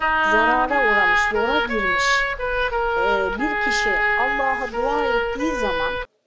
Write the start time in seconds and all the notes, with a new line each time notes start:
0.00 D#4
0.69 G#4
1.34 A#4
1.68 C#5
2.38 B4
2.71 A#4
3.38 G#4
4.72 A#4
5.38 B4